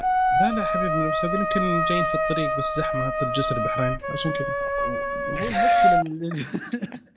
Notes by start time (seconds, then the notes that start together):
0.00 F#5
0.48 D#5
4.01 C#5
5.52 F5